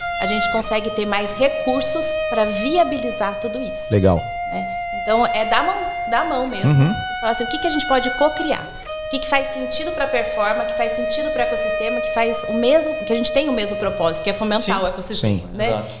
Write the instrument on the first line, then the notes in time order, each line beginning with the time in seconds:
violin
0.00 F5
0.63 D#5
4.15 F5
6.49 F#5
8.86 D#5